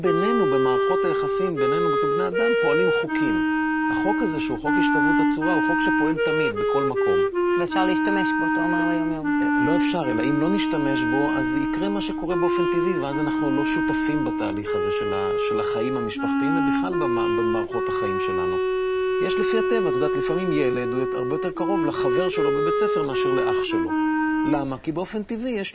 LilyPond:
\new Staff \with { instrumentName = "clarinet" } { \time 4/4 \tempo 4 = 78 g'2 gis'4 ais'4 | dis'2 d'4 dis'4 | ais'8 gis'8 g'8 f'8 dis'2 | d'4 dis'2. |
f'4 dis'2 gis'4~ | gis'4 cis'4 f'4 fis'4~ | fis'1 | e'8 fis'8 gis'4 fis'8. e'16 dis'4 | }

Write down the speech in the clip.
בינינו, במערכות היחסים בינינו כבני אדם, פועלים חוקים. החוק הזה, שהוא חוק השתוות הצורה, הוא חוק שפועל תמיד, בכל מקום. ואפשר להשתמש בו, אתה אומר ביום-יום. אה, לא אפשר, אלא אם לא נשתמש בו, אז יקרה מה שקורה באופן טבעי, ואז אנחנו לא שותפים בתהליך הזה של, ה, של החיים המשפחתיים ובכלל במערכות החיים שלנו. יש לפי הטבע, את יודעת, לפעמים ילד הוא הרבה יותר קרוב לחבר שלו בבית ספר מאשר לאח שלו. למה? כי באופן טבעי יש